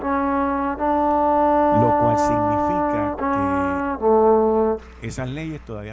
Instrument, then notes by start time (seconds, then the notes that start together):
trombone
0.00 C#4
0.77 D4
3.19 C#4
3.99 A3